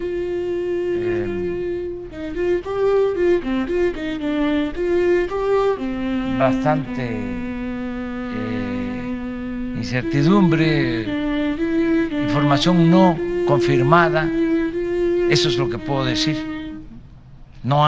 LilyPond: \new Staff \with { instrumentName = "viola" } { \time 4/4 \tempo 4 = 114 f'1 | dis'8 f'8 g'4 f'8 c'8 f'8 dis'8 | d'4 f'4 g'4 c'4~ | c'4 b2.~ |
b2. e'4~ | e'4 d'4 e'4 d'4 | e'4 f'2 e'4 | f'2 dis'2 | }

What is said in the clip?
em, bastante eh, incertidumbre, eh, información no confirmada, eso es lo que puedo decir. No